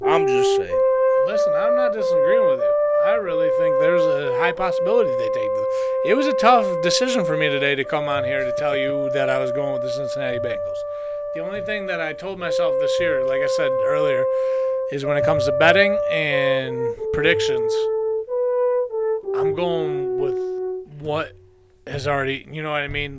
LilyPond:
\new Staff \with { instrumentName = "horn" } { \time 4/4 \tempo 4 = 92 g'4 c''4 d''4 c''4 | d''4 c''4. b'8 c''4~ | c''1 | d''1~ |
d''2. c''4~ | c''2. d''4~ | d''4 c''8 ais'8 a'2 | b'4 a'8 g'8 fis'2 | }